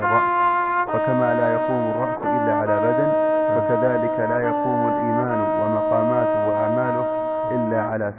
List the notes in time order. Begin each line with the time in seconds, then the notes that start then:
0.01 F4
0.87 D#4
2.23 D4
2.65 D#4
4.41 D4
5.27 D#4